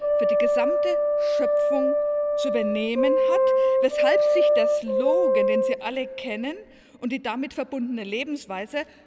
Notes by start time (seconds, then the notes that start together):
0.00 D5
2.94 C5
3.90 D5
4.86 C5